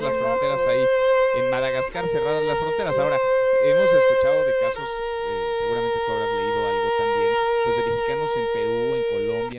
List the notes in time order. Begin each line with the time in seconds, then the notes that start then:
0.00 C5
1.94 A#4
2.88 C5
4.74 A#4